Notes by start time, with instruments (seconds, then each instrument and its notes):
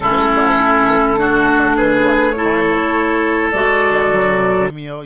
0.00 bassoon A3, clarinet C#4, oboe E4, flute A4
1.17 clarinet D4, oboe F#4
1.76 oboe G#4, flute B4
2.31 clarinet E4, oboe A4, flute C#5
3.51 bassoon G#3, clarinet F#4, flute D5
4.12 bassoon F#3